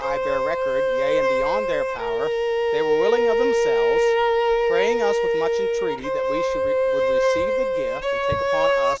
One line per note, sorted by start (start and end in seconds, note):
0.00 1.98 C5
1.98 5.98 A#4
6.02 8.01 C5
8.01 8.98 C#5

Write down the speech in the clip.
I bear record, yea, and beyond their power, they were willing of themselves, praying us with much entreaty that we should re- would receive the gift and take upon us